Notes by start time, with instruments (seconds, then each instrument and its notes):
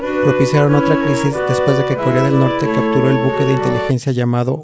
0.00 double bass D4, clarinet F#4 B4, flute B4
0.66 double bass C#4, clarinet E4 C#5
1.00 flute A#4
1.31 double bass B3, clarinet F#4 D5, flute B4
1.96 double bass G#3, clarinet E4 E5
2.30 clarinet D5
2.63 double bass A3, flute A4, clarinet C#5
3.27 double bass G#3, clarinet F#4
3.59 double bass F#3, clarinet D5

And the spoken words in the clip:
propiciaron otra crisis después de que Corea del Norte capturó el buque de inteligencia llamado